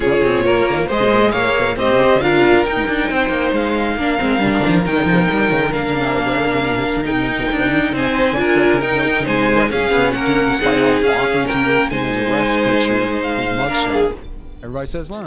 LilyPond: <<
  \new Staff \with { instrumentName = "violin" } { \time 4/4 \tempo 4 = 136 cis''2 dis''4 f''4 | dis''4 f''4 g''2 | f''2. g''4~ | g''4 f''2. |
g''2 gis''2 | g''4 gis''4 f''4 fis''4~ | fis''4 f''4 g''4 gis''4~ | gis''2 f''2 | }
  \new Staff \with { instrumentName = "violin" } { \time 4/4 gis'4 ais'4 c''4 cis''4 | c''4 ais'2 c''4~ | c''4 ais'2.~ | ais'1~ |
ais'2 c''4 ais'4~ | ais'4 c''4 gis'4 ais'4 | gis'2 ais'4 c''4~ | c''2. ais'8 gis'8 | }
  \new Staff \with { instrumentName = "viola" } { \time 4/4 f'2 gis'2 | g'4 f'4 dis'2~ | dis'4 d'8 c'8 d'4 dis'4~ | dis'4 d'2. |
dis'2. f'4 | dis'2 cis'2 | dis'4 cis'2 dis'4~ | dis'2. d'4 | }
  \new Staff \with { instrumentName = "cello" } { \time 4/4 cis'8 c'8 ais4 gis4 ais4 | c'4 d'4 dis'8 d'8 c'8 ais8 | gis4 ais8 gis8 g8 f8 dis8 f8 | g8 dis8 ais2. |
dis'4 d'4 c'4 d'4 | dis'4 gis4 cis'8 b8 ais4 | c'4 cis'4 ais4 gis4~ | gis2. ais4 | }
>>